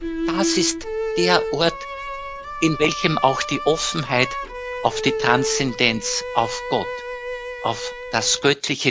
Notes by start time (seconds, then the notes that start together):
0.01 E4
0.83 A4
1.64 C#5
2.44 D5
4.05 C#5
4.48 B4
4.89 A4
5.67 B4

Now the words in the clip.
Das ist der Ort, in welchem auch die Offenheit auf die Transzendenz, auf Gott, auf das göttliche